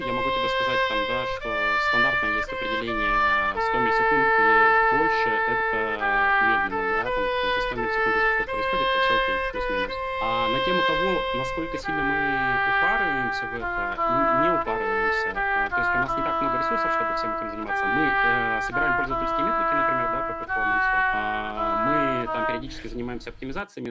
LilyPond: \new Staff \with { instrumentName = "oboe" } { \time 4/4 \tempo 4 = 85 c''2 d''4. c''8 | d''4 a'2.~ | a'8 g'4 a'8 b'4 a'4 | c''4. b'8 c''2~ |
c''8. g'2~ g'8 f'8 e'16~ | e'8. a'4 g'8 f'8 e'4~ e'16~ | e'4 g'4. f'8 e'4~ | e'4 fis'4. e'4 dis'8 | }